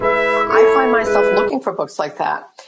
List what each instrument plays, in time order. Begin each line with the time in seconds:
0.00 tuba G#3, trombone E4, horn B4, trumpet E5
0.49 tuba A3, horn A4, trumpet C#5
1.02 tuba G#3, horn B4, trumpet B4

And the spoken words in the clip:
I find myself looking for books like that.